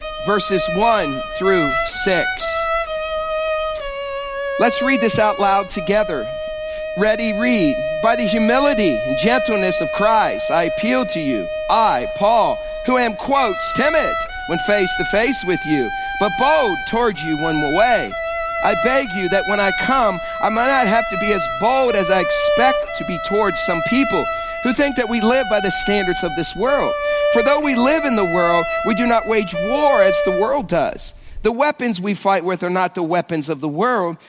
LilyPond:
\new Staff \with { instrumentName = "violin" } { \time 4/4 \tempo 4 = 63 dis''4. e''8 fis''8 e''8 dis''4 | cis''2 dis''2~ | dis''1~ | dis''2 e''4 fis''4 |
g''2 fis''4 e''4 | fis''4 e''2 d''4 | e''2 fis''2 | d''4 e''2 d''4 | }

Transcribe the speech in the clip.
verses 1 through 6. Let's read this out loud together. Ready, read. By the humility and gentleness of Christ, I appeal to you. I, Paul, who am, quotes, timid when face to face with you, but bold towards you when away. I beg you that when I come, I might not have to be as bold as I expect to be towards some people who think that we live by the standards of this world. For though we live in the world, we do not wage war as the world does. The weapons we fight with are not the weapons of the world.